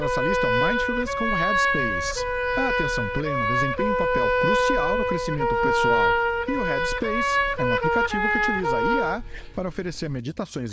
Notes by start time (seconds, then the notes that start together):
0.00 B4
1.06 C#5
2.15 B4
3.23 C#5
3.77 B4
5.38 A#4
6.46 B4
7.02 C#5
7.57 B4
7.81 A#4
8.10 G#4
8.62 A#4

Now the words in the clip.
nossa lista é o Mindfulness com Headspace. A atenção plena desempenha um papel crucial no crescimento pessoal, e o Headspace é um aplicativo que utiliza a IA para oferecer meditações